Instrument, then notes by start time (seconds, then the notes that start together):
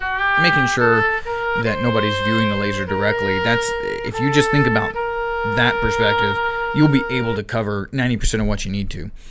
oboe
0.00 G4
0.79 A4
1.25 A#4
1.64 C5
2.87 A#4
4.12 A4
4.94 A#4